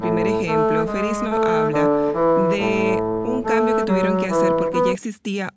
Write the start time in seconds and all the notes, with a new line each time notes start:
0.00 A2
0.46 A3
0.86 G#3
1.30 A3
1.71 D3
2.13 E3
2.57 A2
3.43 A3
3.87 F#3
4.28 E3
4.71 B3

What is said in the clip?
primer ejemplo, Félix nos habla de un cambio que tuvieron que hacer porque ya existía